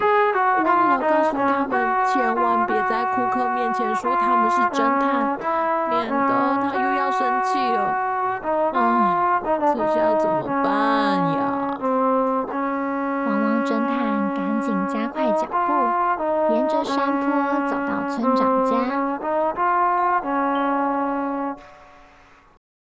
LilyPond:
\new Staff \with { instrumentName = "trombone" } { \time 4/4 \tempo 4 = 89 gis'8 fis'8 f'8 dis'8 cis'8 fis'4 f'8 | fis'2 f'4 cis'4 | e'4 cis'4 fis'2~ | fis'8 dis'8 f'4 dis'16 d'16 dis'4 cis'8~ |
cis'4. c'4 cis'4.~ | cis'2~ cis'8 dis'8 f'4 | dis'4 cis'2 c'4 | cis'8 dis'8 f'4 cis'2 | }